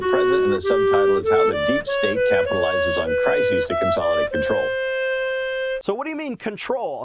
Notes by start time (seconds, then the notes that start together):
0.00 F#4
0.62 G4
1.22 A4
1.51 D5
1.86 C#5
2.15 B4
2.45 C#5
3.06 B4
3.68 E5
3.98 D5
4.30 C5